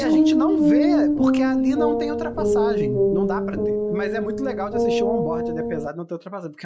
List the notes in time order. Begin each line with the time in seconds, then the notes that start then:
0.00 D#4
0.57 D4
1.18 C4
1.75 A#3
2.38 G#3
2.94 G3
3.56 G#3
4.71 A#3